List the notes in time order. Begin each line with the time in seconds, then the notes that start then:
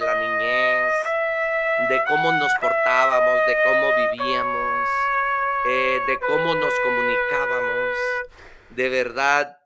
0.00 D#5
1.04 E5
2.05 F#5
2.61 E5
3.11 D#5
4.18 C#5
6.21 B4